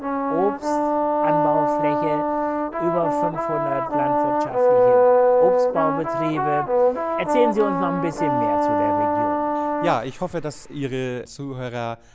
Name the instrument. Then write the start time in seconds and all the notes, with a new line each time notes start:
trombone
0.00 C#4
0.61 D4
2.72 E4
3.02 D4
3.34 E4
3.89 D4
4.52 B3
5.73 C#4
6.03 E4
6.36 F#4
6.66 B3
6.94 E4
7.25 D4
7.55 C#4
8.17 D4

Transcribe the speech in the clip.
Obstanbaufläche, über 500 landwirtschaftliche Obstbaubetriebe. Erzählen Sie uns noch ein bisschen mehr zu der Region. Ja, ich hoffe, dass Ihre Zuhörer